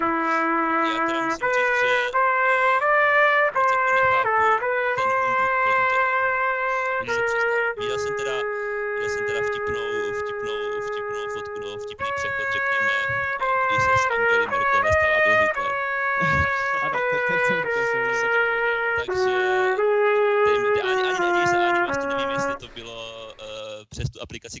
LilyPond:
\new Staff \with { instrumentName = "trumpet" } { \time 4/4 \tempo 4 = 85 e'2 b'4 c''4 | d''4 c''4 a'8 b'8 c''4~ | c''2 ais'4 gis'4~ | gis'1~ |
gis'4 cis''2 c''4 | ais'8 cis''8 dis''4 cis''2 | b'4 ais'2 fis'4 | gis'4. fis'8 f'4 cis'4 | }